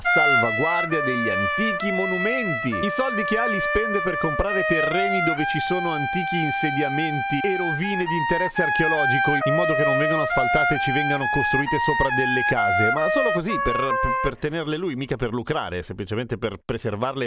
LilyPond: \new Staff \with { instrumentName = "trumpet" } { \time 4/4 \tempo 4 = 134 f''4 e''4 d''2 | e''2 d''2~ | d''2 dis''4 f''4 | g''1~ |
g''4. gis''8 ais''4 gis''4 | g''4 dis''2 f''4 | g''4 gis''4 ais''4 gis''4 | f''4 dis''4 cis''4 c''4 | }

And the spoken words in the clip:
salvaguardia degli antichi monumenti. I soldi che ha li spende per comprare terreni dove ci sono antichi insediamenti e rovine di interesse archeologico in modo che non vengano asfaltate e ci vengano costruite sopra delle case, ma solo così per, per tenerle lui, mica per lucrare, semplicemente per preservarle